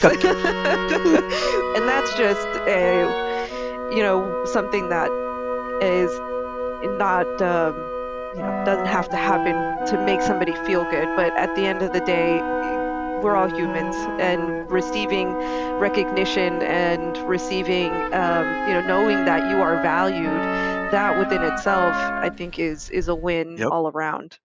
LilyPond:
<<
  \new Staff \with { instrumentName = "flute" } { \time 4/4 \tempo 4 = 86 cis''2 dis''4 e''4 | fis''4 dis''2.~ | dis''1 | e''4 g''4 fis''4 gis''4~ |
gis''4 fis''2 gis''4~ | gis''4 fis''2.~ | fis''2 gis''4 e''4~ | e''4 dis''2 cis''4 | }
  \new Staff \with { instrumentName = "oboe" } { \time 4/4 ais'2 b'2 | cis''4 b'2.~ | b'1~ | b'1~ |
b'1~ | b'1~ | b'4. a'8 gis'2~ | gis'4 a'4 gis'8 fis'8 f'4 | }
  \new Staff \with { instrumentName = "clarinet" } { \time 4/4 fis'2. gis'4 | fis'1~ | fis'1 | b4 e'4 dis'4 e'4~ |
e'4 dis'2 e'4~ | e'4 dis'2.~ | dis'2. cis'4~ | cis'2 c'4 gis4 | }
  \new Staff \with { instrumentName = "bassoon" } { \time 4/4 fis2 b8 ais8 gis4 | ais4 b2.~ | b1 | g8 fis8 e4 b4 e'4~ |
e'4 b2 e8 fis8 | gis8 e8 b2.~ | b2 c'4 cis'4 | cis4 fis4 gis4 cis4 | }
>>